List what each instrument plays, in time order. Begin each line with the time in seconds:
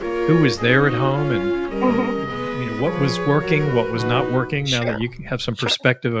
0.00 double bass A#3, viola F4 A#4, oboe C#5
0.56 double bass C4, viola D#4 G#4, oboe D#5
0.86 viola F#4
1.11 double bass C#4, viola C#4 F4, oboe F5
1.68 double bass G3, viola A#4, oboe D#5
2.27 double bass G#3, viola B3 B4
2.84 double bass F3, viola G#4, oboe C#5
3.39 double bass F#3, viola F#4 A#4
3.67 oboe B4
3.96 double bass B2, viola D#4 F#4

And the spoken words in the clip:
Who was there at home and mm-hmm. you know what was working, what was not working now sure. that you have some perspective sure.